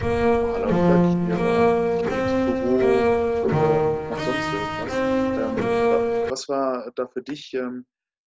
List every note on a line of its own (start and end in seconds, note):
0.01 0.69 A#3
0.69 1.36 F3
1.36 2.06 A#3
2.10 2.79 C4
2.81 3.50 A#3
3.51 4.17 D#3
4.17 4.87 D#4
4.87 5.57 C4
5.60 6.29 A#3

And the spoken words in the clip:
Maler und Lackierer, ich gehe ins Büro, ähm, mache sonst irgendwas. Ähm, mhm. Was war da für dich ähm,